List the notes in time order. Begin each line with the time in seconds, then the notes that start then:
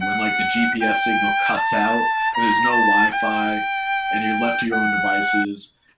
0.00 F#5
0.80 G5
1.55 A5
2.33 A#5
2.72 A5
3.11 G5
4.70 F#5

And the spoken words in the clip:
When like the GPS signal cuts out and there's no Wi-Fi and you're left to your own devices